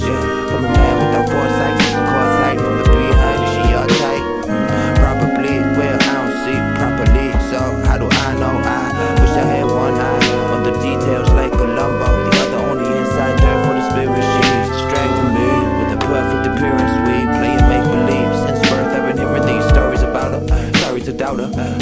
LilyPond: <<
  \new Staff \with { instrumentName = "flute" } { \time 4/4 \tempo 4 = 94 dis''4 f''8 g''8 gis''4 g''8 f''8 | dis''4 f''4 cis''4 dis''4 | f''8 e''2.~ e''8~ | e''4 gis''4 fis''4 dis''4~ |
dis''2 d''2 | e''4 fis''4 g''4 a''4~ | a''4 g''2 fis''4 | e''2 d''2 | }
  \new Staff \with { instrumentName = "oboe" } { \time 4/4 ais'2 c''4 d''4 | c''2 ais'4 gis'4~ | gis'1~ | gis'4 cis''2 b'4~ |
b'4. a'8 b'2 | c''2 d''4 e''4 | d''8 c''8 b'4 a'2 | b'4 a'8 g'8 fis'2 | }
  \new Staff \with { instrumentName = "clarinet" } { \time 4/4 g'4 f'4 dis'4 d'4 | g'4 f'2 dis'4 | cis'1~ | cis'4 e'4 cis'4 fis'4~ |
fis'2. g'4~ | g'4 a'4 g'2 | fis'4 g'4 e'4 d'4~ | d'4 cis'4 a2 | }
  \new Staff \with { instrumentName = "bassoon" } { \time 4/4 dis'4 d'4 c'4 b4 | c'8 ais8 a4 ais4 c'4 | cis'2 cis2~ | cis4 cis'4 ais4 b4~ |
b4 c'4 b4 g4 | c'4 b8 a8 b4 c'4 | d'4 e'4 cis'4 d'4 | g4 a4 d2 | }
>>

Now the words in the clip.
Yeah, from a man without foresight, sleeping court sight from the behind. Is she all tight? Probably, well, I don't see properly. So, how do I know? I wish I had one eye on the details like Columbo. The other only inside there for the spirit. She's distracting me with a perfect appearance. We play and make believe. Since birth, I've been hearing these stories about her. Sorry to doubt her.